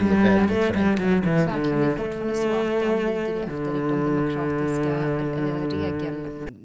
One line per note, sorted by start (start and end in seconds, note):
0.00 0.48 G3
0.48 0.73 A3
0.74 0.97 G3
0.97 1.22 F#3
1.25 1.50 E3
1.50 1.97 D3
1.97 3.47 A3
3.47 6.47 D3